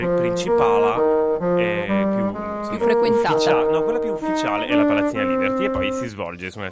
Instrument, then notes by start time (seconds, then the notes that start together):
bassoon
0.00 F3
0.45 A#3
0.94 D#3
1.39 F3
1.87 G3
2.32 G#3
2.78 A#3
3.27 D#3
4.20 D#4
4.68 D4
5.13 C4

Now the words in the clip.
principale è più, insomma, più frequentata. Ufficia- no, quella più ufficiale è la Palazzina Liberty e poi si svolge su una